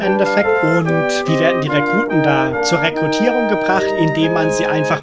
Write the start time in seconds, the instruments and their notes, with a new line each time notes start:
0.00 tuba G3, trombone D4, horn B4, trumpet G5
0.24 trumpet F5
0.41 tuba A3, trombone A4, horn C5
0.84 tuba B3, trombone G4, horn D5, trumpet G5
1.24 tuba C4, horn C5, trumpet D#5
1.66 tuba D4, trombone F4, horn A#4, trumpet F5
2.07 tuba D#4, trombone D#4, trumpet G5
2.51 tuba A#3, trombone D4, trumpet F5
2.91 tuba D#4, trombone D#4, trumpet G5
3.77 tuba G3, trumpet A#5
4.18 tuba G#3, horn C5, trumpet G#5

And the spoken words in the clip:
Endeffekt. Und wie werden die Rekruten da zur Rekrutierung gebracht? Indem man sie einfach